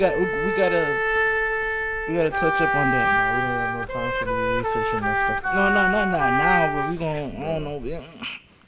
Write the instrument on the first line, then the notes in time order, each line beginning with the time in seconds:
oboe
0.00 A4
2.30 G4
3.89 C5
4.25 B4
4.63 A4
5.01 G4
5.43 F#4
6.18 G4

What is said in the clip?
got we, we gotta we gotta touch up on that. Nah, we don't have no time for to be researching that stuff. Right No, no, no, not now, but we gonna I don't know.